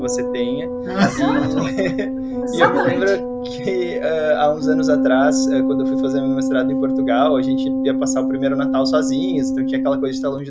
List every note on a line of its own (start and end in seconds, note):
0.00 1.15 B3
1.16 2.31 C4
2.31 4.60 B3
4.60 10.37 C4